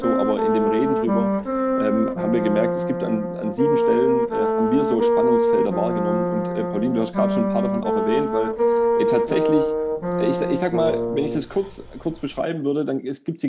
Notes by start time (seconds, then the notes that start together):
0.00 C4
0.35 A3
1.06 G3
1.44 C4
2.15 F3
3.56 A#3
4.29 A3
4.98 A#3
5.68 F3
7.13 G3
7.82 A3
8.57 A#3
9.27 D#3
10.01 F3
10.70 A#2